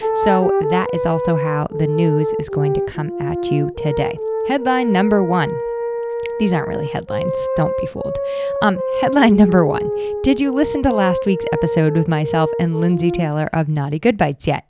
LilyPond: \new Staff \with { instrumentName = "horn" } { \time 4/4 \tempo 4 = 144 a'4 g'8 a'8 b'2 | a'2 g'4 f'4~ | f'4 ais'4 a'4 ais'4~ | ais'1~ |
ais'4 c''2 cis''4~ | cis''4 c''4 gis'2~ | gis'4 ais'4 c''4 ais'4~ | ais'8 a'8 ais'4. a'8 f'4 | }